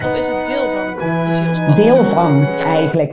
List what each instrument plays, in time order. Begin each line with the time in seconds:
0.00 double bass B3, horn D#4 B4, trumpet F#5
0.99 double bass E3, horn E4, trumpet G#5
1.50 horn D#4
1.95 double bass F#3, horn C#4 A#4, trumpet F#5
2.44 double bass G#3, horn B4